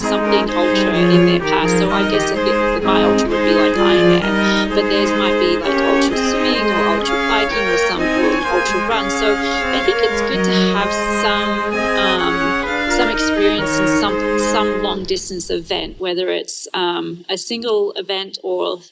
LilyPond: <<
  \new Staff \with { instrumentName = "violin" } { \time 4/4 \tempo 4 = 128 gis'8 ais'8 c''4 cis''4 ais'4 | dis''4 c''4 gis'4 c''4 | d''4 dis''4 c''2 | cis''4 dis''2 f''4 |
g''4 gis''2 f''4~ | f''2 dis''2~ | dis''4 gis''4 fis''4 f''4 | dis''4 cis''4 c''2 | }
  \new Staff \with { instrumentName = "trumpet" } { \time 4/4 dis'4 gis'2 g'8 gis'8 | ais'8 g'8 gis'4 dis'4 gis'4~ | gis'4 ais'4 gis'2 | g'4 gis'4 c''4 cis''4~ |
cis''4 dis''8 cis''8 c''4 cis''4~ | cis''2. c''4~ | c''4 dis''4 cis''4 b'8 ais'8~ | ais'8 gis'8 ais'4 gis'2 | }
  \new Staff \with { instrumentName = "viola" } { \time 4/4 c'8 cis'8 dis'4 f'4 dis'4~ | dis'2 c'4 dis'4 | f'4 dis'2. | cis'4 c'8 dis'8 gis'2 |
ais'4 dis'4 gis'2~ | gis'4 ais'2 gis'4~ | gis'2.~ gis'8 f'8 | dis'1 | }
  \new Staff \with { instrumentName = "cello" } { \time 4/4 gis4. g8 f4 dis8 f8 | g8 dis8 gis4 gis,4 gis4 | g8 f8 g4 gis2 | ais4 c'4 gis4 cis'4 |
ais4 c'4 ais8 gis8 cis'4~ | cis'8 c'8 ais8 gis8 fis4 gis4~ | gis4 c'4 cis'4 d'4 | dis'4 dis4 gis2 | }
>>